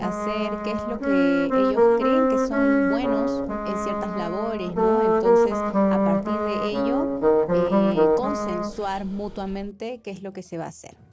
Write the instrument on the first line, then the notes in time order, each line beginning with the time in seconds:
bassoon
0.00 G#3
0.99 C#4
1.49 C4
1.75 A#3
1.99 C4
2.50 C#4
3.01 C#3
3.47 G#3
4.75 A3
5.22 A#3
5.49 G#3
5.72 G3
6.24 G#3
6.71 C#3
7.20 D#3
7.47 F3
7.69 G3
7.94 D#3
8.21 G#3